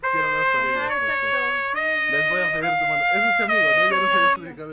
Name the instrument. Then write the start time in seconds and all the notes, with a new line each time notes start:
trumpet
0.02 C5
0.89 C#5
1.74 D#5
2.62 F5
3.48 D#5
3.91 C#5